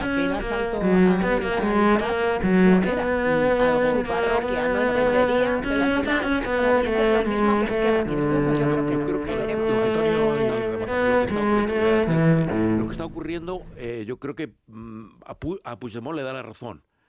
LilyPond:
\new Staff \with { instrumentName = "cello" } { \time 4/4 \tempo 4 = 149 cis'4 ais4 fis4 b8 ais8 | gis4 ais4 fis4 b4~ | b2 ais4 b4~ | b2 cis'4 d'8 cis'8 |
b4 a4 gis4 a4 | d2. a4~ | a2. b4 | gis4 a4 e4 a,4 | }